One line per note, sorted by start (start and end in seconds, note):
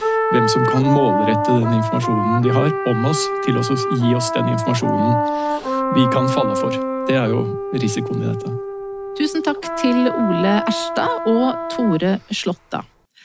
0.00 0.80 A4
0.81 1.61 D4
1.62 2.01 E4
2.01 2.41 F4
2.42 4.00 G4
4.00 4.80 E4
4.81 5.61 D4
5.64 7.22 C4
7.22 9.62 G4
9.62 12.02 E4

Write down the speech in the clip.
Hvem som kan målrette den informasjonen de har om oss, til å gi oss den informasjonen vi kan falle for. Det er jo risikoen i dette. Tusen takk til Ole Erstad og Tore Slåtta.